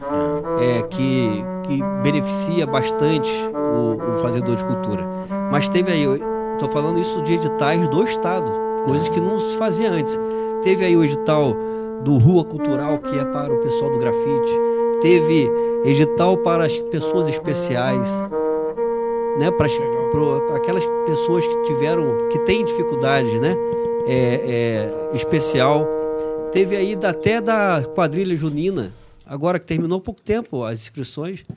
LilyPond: \new Staff \with { instrumentName = "bassoon" } { \time 4/4 \tempo 4 = 68 d8 e8 fis4 g4 a4 | d8 e8 fis4 g4 a4~ | a1~ | a2~ a16 d'8 c'8 ais8.~ |
ais2.~ ais16 dis8 f16~ | f16 g8 dis8 ais2~ ais8.~ | ais1 | dis1 | }